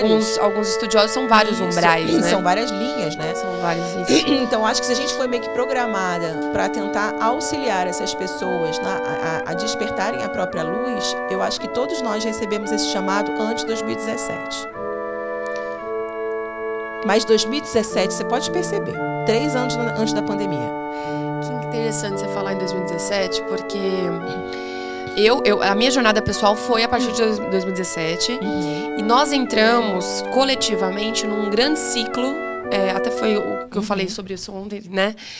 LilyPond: <<
  \new Staff \with { instrumentName = "trumpet" } { \time 4/4 \tempo 4 = 57 e''2 fis''2 | d''4 e''4 fis''2 | g''4 fis''4 d''4 e''4 | fis''4 e''4 d''4 cis''4~ |
cis''4 d''4 f''4 fis''4~ | fis''4 e''2 fis''4 | d''2 e''4 fis''4 | e''8 fis''16 g''16 e''4 fis''8 e''8 d''8 e''8 | }
  \new Staff \with { instrumentName = "horn" } { \time 4/4 cis''2 d''4 cis''4 | b'4 a'2. | b'4 cis''4 b'4 a'4~ | a'2 b'4 a'4~ |
a'1~ | a'4 b'4 a'8 g'8 fis'4~ | fis'4 b'4. a'4. | b'4 a'8 g'8 fis'2 | }
  \new Staff \with { instrumentName = "trombone" } { \time 4/4 a'2. fis'4~ | fis'4 e'4 d'2~ | d'4 cis'4 fis'4 e'4 | d'4 cis'4 e'2~ |
e'4 a4 d'2~ | d'2 cis'2 | b4 fis'4 e'4 d'8 cis'8 | d'4 cis'2 b4 | }
  \new Staff \with { instrumentName = "tuba" } { \time 4/4 a2 d'4 ais4 | b4 cis'4 d'4 cis'4 | b4 ais4 b4 cis'4 | d'4 a4 gis4 a4~ |
a4 f8 e8 d4 d'4 | d4 g4 a4 ais4 | b2 cis'4 d'4 | g4 a4 ais4 b4 | }
>>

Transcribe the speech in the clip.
com alguns alguns estudiosos são vários isso. umbrais né são várias linhas né são vários isso. então acho que se a gente foi meio que programada para tentar auxiliar essas pessoas na, a, a despertarem a própria luz eu acho que todos nós recebemos esse chamado antes de 2017 mas 2017, você pode perceber, três anos antes da pandemia. Que interessante você falar em 2017, porque eu, eu, a minha jornada pessoal foi a partir de 2017 uhum. e nós entramos coletivamente num grande ciclo. É, até foi o que eu uhum. falei sobre isso ontem, né?